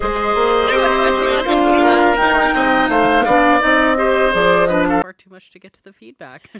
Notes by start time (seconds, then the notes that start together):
0.00 G#3 G#4 C5 D#5
0.35 A#3
0.70 C4 G4
1.44 D4 F4 F5
1.82 A#4
2.16 D#4 G5
2.53 C4 D#5
2.88 A3 C5 F5
3.24 B3 D4 D5
3.59 C4 D#4 D#5
3.96 G4 C5
4.31 F3 G#4 D5
4.65 D4 B4 D#5
4.88 A4 F5